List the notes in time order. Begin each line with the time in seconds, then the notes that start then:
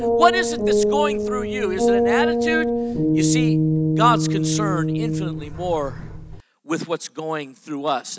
0.00 A#3
0.57 G#3
1.77 A#3
2.95 D#3